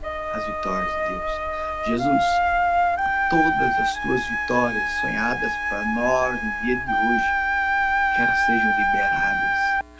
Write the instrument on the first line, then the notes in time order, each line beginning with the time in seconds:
flute
0.02 D#5
1.98 F5
2.96 G5
3.93 G#5
6.86 G5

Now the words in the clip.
as vitórias de Deus. Jesus, todas as tuas vitórias sonhadas para nós no dia de hoje, que elas sejam liberadas.